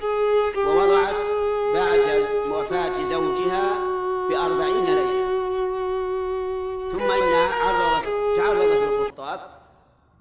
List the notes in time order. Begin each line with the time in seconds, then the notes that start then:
0.00 G#4
0.54 G4
1.08 G#4
2.69 F#4
6.99 B4
7.50 A#4
8.04 G#4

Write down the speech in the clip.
ووضعت بعد وفاة زوجها بأربعين ليلة. ثم إنها عرضت تعرضت للخطاب